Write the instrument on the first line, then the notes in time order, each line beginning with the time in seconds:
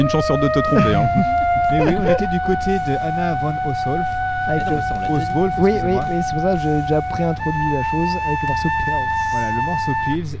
flute
0.00 D#5
0.91 F5
1.87 F#5
7.38 A5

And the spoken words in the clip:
une chance sur deux de te tromper. Hein. Mais oui, on était du côté de Anna von Oswolf. Avec non, ça. Oswolf, Oui, oui, oui, c'est pour ça que j'ai déjà préintroduit la chose avec le morceau Pills. Voilà, le morceau Pills